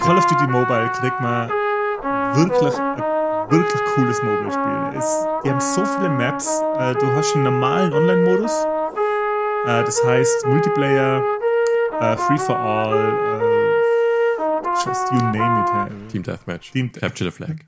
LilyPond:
\new Staff \with { instrumentName = "trombone" } { \time 4/4 \tempo 4 = 121 f'4 fis'2 gis'4 | cis'4 b8 cis'8 dis'4 gis'4~ | gis'4 cis'4 dis'4 cis'4~ | cis'4 dis'4 gis'2 |
ais'4 dis'4 gis'2 | ais'4 gis'2 ais'4 | dis'8 f'8 fis'4 gis'4 ais'4~ | ais'4 dis'8 f'8 fis'4 f'4 | }